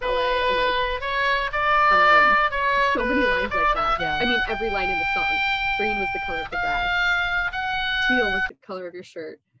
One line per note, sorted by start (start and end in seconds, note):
0.01 1.00 B4
1.00 1.50 C#5
1.52 2.50 D5
2.50 2.97 C#5
2.97 3.47 B4
3.50 3.75 D5
3.75 3.98 E5
3.98 4.48 F#5
4.48 6.48 G5
6.51 7.51 F5
7.52 8.49 F#5